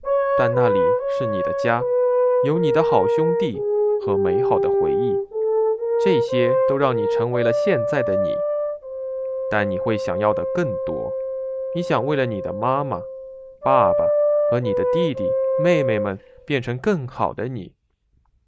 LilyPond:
\new Staff \with { instrumentName = "horn" } { \time 4/4 \tempo 4 = 119 cis''4 b'4 cis''4. b'8~ | b'4 ais'2 gis'4 | g'2~ g'8 a'4 ais'8~ | ais'8 c''4 ais'4 d''4.~ |
d''4. c''2~ c''8~ | c''1~ | c''2. d''4~ | d''4 b'4 c''2 | }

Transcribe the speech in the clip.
但那里是你的家，有你的好兄弟和美好的回忆，这些都让你成为了现在的你。但你会想要的更多，你想为了你的妈妈、爸爸和你的弟弟妹妹们变成更好的你。